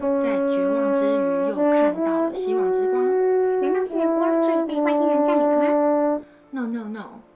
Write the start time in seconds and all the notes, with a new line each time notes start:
0.00 C#4
1.55 D4
1.93 E4
2.34 F#4
3.90 E4
4.66 D4